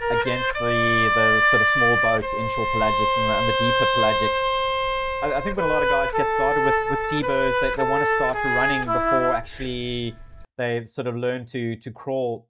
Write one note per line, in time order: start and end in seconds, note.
0.00 0.24 A#4
0.24 0.52 C5
0.54 2.20 D5
2.21 5.54 C5
5.57 6.12 B4
6.12 7.22 A4
7.22 7.77 B4
7.77 8.33 A4
8.33 8.86 G#4
8.86 9.41 E4